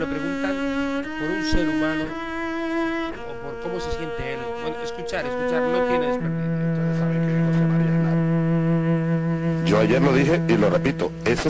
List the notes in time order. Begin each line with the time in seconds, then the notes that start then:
0.00 C#4
1.03 D#4
2.07 E4
3.15 A#3
5.21 B3
6.20 E3